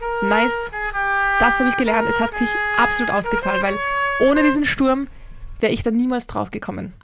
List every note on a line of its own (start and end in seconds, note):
0.00 0.69 A#4
0.72 0.93 G#4
0.93 1.84 G4
1.85 2.31 A#4
2.32 3.23 G#4
3.23 3.41 A#4
3.41 3.64 C5
3.66 4.33 C#5
4.33 4.56 C5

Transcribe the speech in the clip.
nice, das habe ich gelernt, es hat sich absolut ausgezahlt, weil ohne diesen Sturm wäre ich da niemals drauf gekommen.